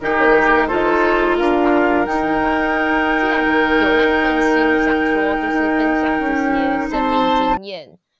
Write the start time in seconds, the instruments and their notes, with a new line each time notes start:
0.00 bassoon D#3, clarinet D#4, oboe G4, flute A#4
0.67 bassoon D#4, clarinet F4, oboe A4, flute C5
1.38 bassoon D4, oboe A#4, flute F5
2.06 clarinet D#4, bassoon D#4, flute G5
3.45 bassoon D#3
5.52 bassoon D#4
6.19 bassoon C#4
6.90 bassoon C4, oboe C5, flute A5